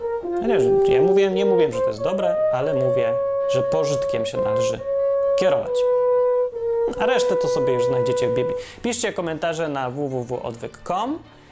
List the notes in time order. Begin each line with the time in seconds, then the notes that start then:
0.00 A#4
0.23 F4
0.43 G4
1.31 A#4
1.71 C5
1.97 C#5
2.17 D#5
2.61 C#5
4.33 C5
4.77 C#5
5.64 B4
6.52 A#4
6.94 B4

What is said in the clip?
Ja nie, ja mówię, nie mówię, że to jest dobre, ale mówię, że pożytkiem się należy kierować. A resztę to sobie już znajdziecie w Biblii. Piszcie komentarze na www.odwyk.com